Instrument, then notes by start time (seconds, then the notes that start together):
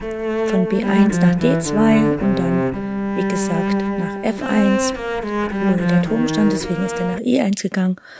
cello
0.00 A3
0.82 G3
1.12 F3
1.40 E3
1.64 D3
2.20 C3
2.72 G3
4.41 C4
4.95 A#3
5.22 G#3
5.50 G3
5.79 F3
6.05 D#3
6.63 A#3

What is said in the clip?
von B1 nach D2 und dann, wie gesagt, nach F1, wo ja der Turm stand, deswegen ist er nach E1 gegangen